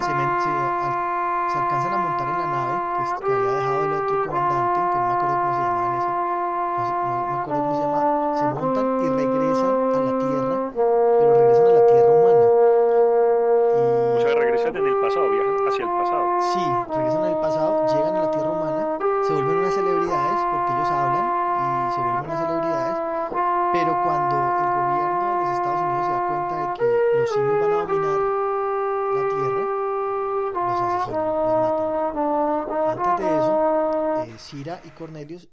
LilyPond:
\new Staff \with { instrumentName = "trombone" } { \time 4/4 \tempo 4 = 56 f'2. g'4 | f'2. d'4 | c'2 ais2~ | ais4.~ ais16 g'4 f'4 dis'16~ |
dis'4.~ dis'16 g'4 f'4~ f'16~ | f'8. e'4 f'2~ f'16~ | f'4 ais'8 gis'8 g'2~ | g'8 f'8 dis'4 d'8 dis'16 f'16 dis'4 | }